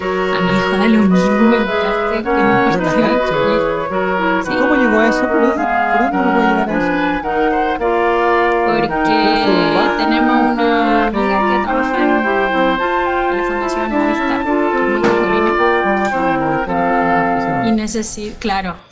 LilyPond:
<<
  \new Staff \with { instrumentName = "flute" } { \time 4/4 \tempo 4 = 108 cis''2 dis''4 e''4 | fis''4 dis''4 cis''2 | b'4 dis''4 f''4 fis''4 | gis''4 fis''4 f''2 |
g''4 gis''4 g''4 f''4 | ais''4 g''2 a''8 g''8 | a''1 | g''2 f''2 | }
  \new Staff \with { instrumentName = "oboe" } { \time 4/4 ais'2 b'2 | cis''4 b'2 ais'4 | fis'2 gis'4 ais'4 | b'4 ais'8 c''8 d''2 |
ais'2.~ ais'8 c''8 | d''4 c''2.~ | c''4 e''4 a'4 d''4~ | d''4 c''8 ais'8 a'2 | }
  \new Staff \with { instrumentName = "clarinet" } { \time 4/4 fis'2. gis'4 | cis'4 dis'8 e'16 fis'16 gis'4 fis'8 e'8 | dis'4. cis'8 b4 cis'4 | d'4 dis'4 f'2 |
dis'4 f'4 dis'4 d'4 | g'8 f'8 dis'8 f'8 g'8 e'8 f'4~ | f'4 e'4 f'2~ | f'4 e'4 c'2 | }
  \new Staff \with { instrumentName = "bassoon" } { \time 4/4 fis2 b8 ais8 gis4 | ais4 b4 e4 fis4 | b,4 b8 ais8 gis4 fis4 | f4 dis4 ais2 |
dis'4 d'4 dis'4 ais8 a8 | g4 c'8 d'8 e'8 c'8 f'4~ | f'8 e'8 d'8 cis'8 d'8 c'8 ais8 a8 | ais8 g8 c'4 f2 | }
>>